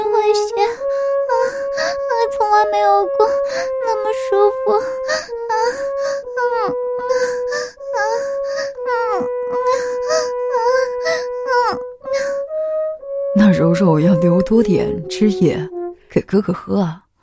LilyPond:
\new Staff \with { instrumentName = "horn" } { \time 4/4 \tempo 4 = 120 gis'4 ais'8 cis''4 c''8 cis''4~ | cis''4 dis''4 cis''4 c''4~ | c''2~ c''8 ais'8 b'8 cis''8~ | cis''8 b'2. cis''8~ |
cis''4. b'2~ b'8~ | b'1 | cis''4 dis''4 cis''2 | c''4 gis'4 fis'4. f'8 | }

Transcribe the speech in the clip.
哥真会写，啊啊，从来没有过那么舒服，啊。那柔柔要留多点汁液给哥哥喝啊，